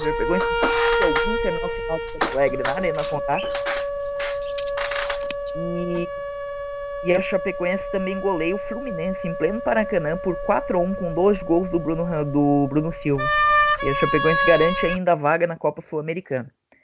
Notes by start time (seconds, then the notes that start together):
0.00 A#4
2.37 C#5
13.17 D5
13.78 C#5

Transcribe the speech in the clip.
A Chapecoense é o Internacional de Porto Alegre na Arena Condá e, e a Chapecoense também goleia o Fluminense em pleno Paracanã por 4 a 1 com dois gols do Bruno, do Bruno Silva. E a Chapecoense garante ainda a vaga na Copa Sul-Americana.